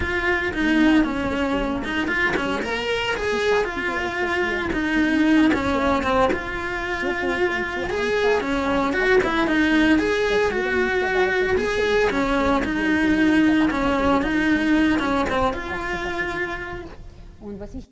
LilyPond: \new Staff \with { instrumentName = "cello" } { \time 4/4 \tempo 4 = 114 f'4 dis'4 cis'4. dis'8 | f'8 cis'8 ais'4 gis'4 f'4~ | f'4 dis'4. cis'4 c'8 | f'2. gis'4 |
cis'4 fis'8 e'8 dis'4 gis'4 | fis'2 gis'4 cis'4 | dis'2 cis'4 dis'4~ | dis'8 cis'8 c'8 f'2~ f'8 | }